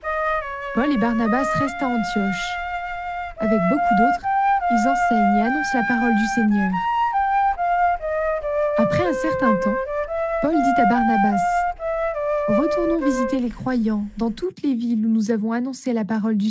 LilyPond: \new Staff \with { instrumentName = "flute" } { \time 4/4 \tempo 4 = 143 dis''4 cis''2 dis''4 | f''1 | e''4 f''4 g''4 f''4~ | f''4 g''2~ g''8 gis''8 |
ais''4 g''4 f''4 dis''4 | d''4. c''2 d''8 | e''4 f''4 g''4 f''4 | e''4 d''2 c''4 | }